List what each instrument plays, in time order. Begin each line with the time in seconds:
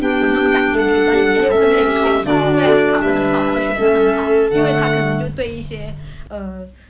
0.00 tuba B3, clarinet D4, viola G4, violin G5
0.72 tuba A3, viola A4
0.78 violin F#5
1.12 tuba G3
1.50 tuba A3, clarinet C#4, violin E5
1.86 viola G4
2.24 tuba D3, clarinet D4, viola F#4, violin D5
2.65 tuba A3
3.00 tuba G3, viola B4, violin E5
3.75 tuba A3, clarinet C#4, viola A4
4.50 tuba D3, clarinet A3, violin F#5